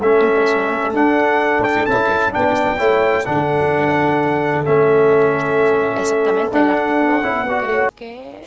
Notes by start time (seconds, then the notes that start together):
0.00 A3 C#4 A4 E5
0.93 D4 F#5
1.63 G5
1.85 C#4 E4 A5
2.31 B3 D4 D5 G5
2.78 A3 E4 C#5
3.25 D3 D4 A4 F#5
4.65 A3 C#4 E5
6.51 D4 F#5
7.22 C#4 E4
7.44 B3 F#4 D5
7.65 A3 C#5